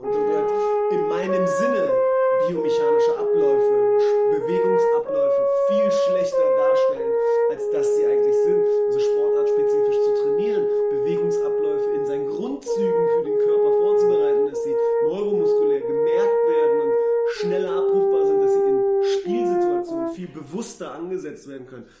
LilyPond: \new Staff \with { instrumentName = "horn" } { \time 4/4 \tempo 4 = 95 gis'2 cis''4 c''4 | ais'4 gis'2 ais'4 | cis''2 c''4 ais'4 | gis'1~ |
gis'1 | ais'4 gis'2 ais'4 | gis'4 ais'2~ ais'8 gis'8 | g'2~ g'8 f'4 e'8 | }